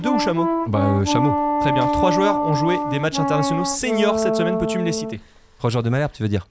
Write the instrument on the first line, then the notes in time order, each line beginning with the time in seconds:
saxophone
0.00 D4
0.32 E4
0.68 C#4
1.01 D4
3.08 C#4
3.78 A3